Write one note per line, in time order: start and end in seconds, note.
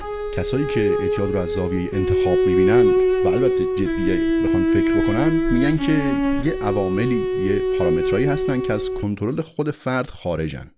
0.00 1.91 G#4
1.91 3.84 F#4
3.84 5.77 E4
5.77 6.42 C#4
6.45 9.03 F#4